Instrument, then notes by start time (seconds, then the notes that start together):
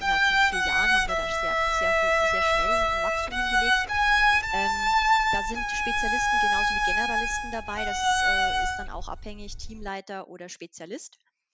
violin
0.00 G5
0.52 F#5
1.08 E5
3.31 F#5
3.88 G#5
4.42 A5
5.54 G#5
7.75 F#5